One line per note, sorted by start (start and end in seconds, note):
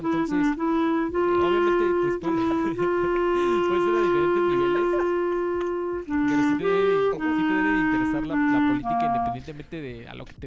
0.00 0.27 E4
0.27 0.54 D4
0.56 1.11 E4
1.11 2.19 F4
2.19 2.74 E4
2.74 6.05 F4
6.05 6.60 D4
6.60 7.15 G4
7.16 8.26 D#4
8.28 8.81 D4
8.81 9.36 A#3